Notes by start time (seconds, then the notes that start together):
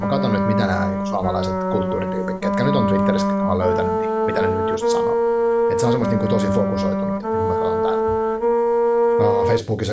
0.00 G3
1.22 F#3
2.40 G3
3.59 A3
4.79 A#3
6.01 G3
7.22 A3
8.39 A#3